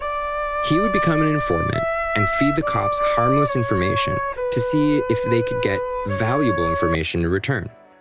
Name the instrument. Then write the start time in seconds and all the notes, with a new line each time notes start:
flute
0.00 D5
1.72 E5
2.61 D5
3.47 C#5
4.36 B4
6.08 C#5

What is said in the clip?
He would become an informant and feed the cops harmless information to see if they could get valuable information in return.